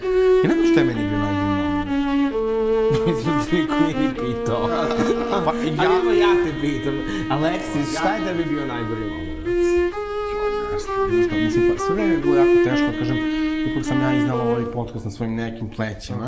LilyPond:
\new Staff \with { instrumentName = "viola" } { \time 4/4 \tempo 4 = 130 fis'4 e'4 d'2 | cis'4 a2 d'8 dis'8 | d'8 c'8 ais2.~ | ais8 fis'8 f'4 dis'2~ |
dis'1~ | dis'8 f'4 gis'2 g'8 | f'8 dis'8 f'8 g'8 e'8 f'4 d'8 | dis'2 d'4 ais4 | }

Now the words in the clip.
ja ne znam šta je meni bio najgori moment. Mislim da te niko nije ni pitao. Pa Ja... ja... Ali evo ja te pitam. Aleksis, šta je tebi bio najgori moment? Joj, ne znam, znaš šta, mislim, pa sve vreme je bilo jako teško, jer kažem, ipak sam ja iznala ovaj podcast na svojim nekim plećima.